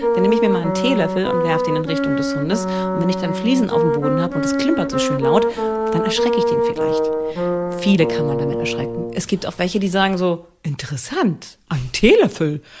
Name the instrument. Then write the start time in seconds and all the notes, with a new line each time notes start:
bassoon
0.00 A#3
0.62 F#3
1.22 B3
1.85 C#4
2.49 F#3
3.69 A#3
4.00 C4
4.28 C#4
4.91 C4
5.20 A#3
5.55 A3
6.14 A#3
6.74 D#3
7.34 F3
7.97 A#2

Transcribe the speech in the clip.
dann nehme ich mir mal einen Teelöffel und werfe den in Richtung des Hundes. Und wenn ich dann Fliesen auf dem Boden habe und es klimpert so schön laut, dann erschrecke ich den vielleicht. Viele kann man damit erschrecken. Es gibt auch welche, die sagen so, interessant, ein Teelöffel,